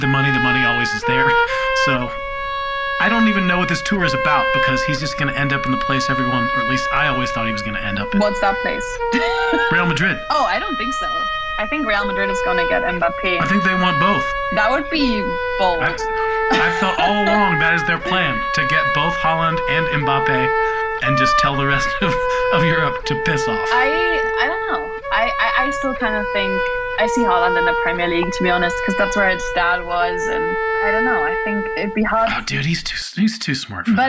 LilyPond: \new Staff \with { instrumentName = "oboe" } { \time 4/4 \tempo 4 = 60 gis'4 ais'8 c''8 cis''2 | c''4 cis''2. | b'4 ais'4 dis''2 | b'4 cis''2 b'4 |
a'4 gis'4 cis''4. b'8 | a'4 d''8 cis''8 b'4 a'4~ | a'4 cis''4 b'4 ais'4 | b'2 a'2 | }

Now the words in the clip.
the money, the money always is there. So I don't even know what this tour is about because he's just going to end up in the place everyone, or at least I always thought he was going to end up in. What's that place? Real Madrid. Oh, I don't think so. I think Real Madrid is going to get Mbappe. I think they want both. That would be bold. I, I've thought all along that is their plan to get both Haaland and Mbappe and just tell the rest of, of Europe to piss off. I I don't know. I, I, I still kind of think I see Haaland in the Premier League, to be honest, because that's where his dad was and I don't know. I think it'd be hard. Oh, dude, he's too he's too smart for but that.